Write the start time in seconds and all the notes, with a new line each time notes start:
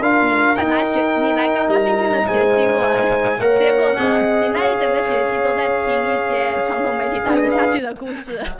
0.00 D4 F4 A#4 F5
0.56 D#4 G5
1.68 G3 A#5
2.27 G#3 C5 G#5
3.39 A#3 A#4 C#5 F#5
3.98 C4 G#4 D#5
4.52 C#4 C#5 F5
7.23 D4 B4
7.35 D#5
7.50 F5